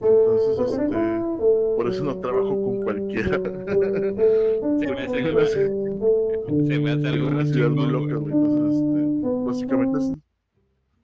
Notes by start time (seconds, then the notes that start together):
0.01 A3
0.57 B3
0.71 C4
0.77 D4
0.93 E4
1.39 A3
1.85 F#3
2.29 G3
3.23 F#3
3.69 G3
4.17 A3
4.62 D4
4.84 C#4
5.06 B3
5.31 A3
5.54 G3
6.00 A3
6.48 D3
8.30 D4
9.23 B3
9.68 C4